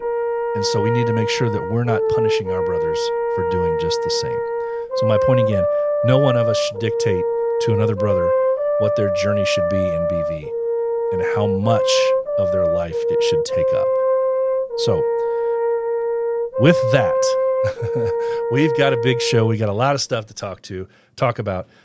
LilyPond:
\new Staff \with { instrumentName = "horn" } { \time 4/4 \tempo 4 = 98 ais'2. a'4 | ais'1 | c''4 d''2 ais'4~ | ais'4 c''4 d''2~ |
d''4 ais'2 c''4 | d''4 ais'4 c''2 | ais'2. c''4~ | c''4 ais'2. | }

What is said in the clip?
And so we need to make sure that we're not punishing our brothers for doing just the same. So, my point again no one of us should dictate to another brother what their journey should be in BV and how much of their life it should take up. So, with that, we've got a big show. We got a lot of stuff to talk to, talk about.